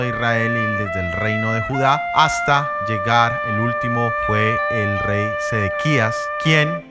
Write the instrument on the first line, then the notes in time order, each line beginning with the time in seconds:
trumpet
0.00 D5
0.85 E5
1.73 F5
2.54 D5